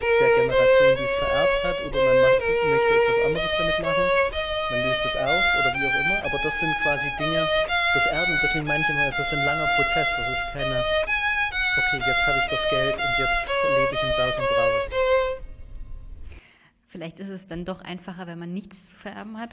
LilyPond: \new Staff \with { instrumentName = "violin" } { \time 4/4 \tempo 4 = 125 ais'4 c''4 cis''2 | c''4 ais'2 dis''4 | cis''4 dis''2 f''4 | g''4 gis''2 dis''4 |
f''4 fis''4 gis''4 f''4~ | f''2 dis''4 gis''4 | fis''4 f''4 dis''4 f''4 | cis''4 dis''4 cis''4 c''4 | }